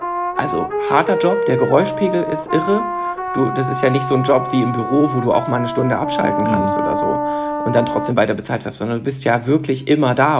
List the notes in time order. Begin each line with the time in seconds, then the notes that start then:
0.00 F4
0.35 F#4
0.70 G#4
1.05 A#4
1.75 D#4
2.48 F4
3.16 F#4
5.31 E4
6.01 D4